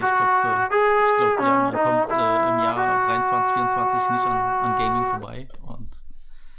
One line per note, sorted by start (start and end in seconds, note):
0.01 0.70 F#4
0.70 1.38 G#4
1.38 1.73 C#4
1.73 2.08 D#4
2.09 2.76 E4
2.76 5.20 F#4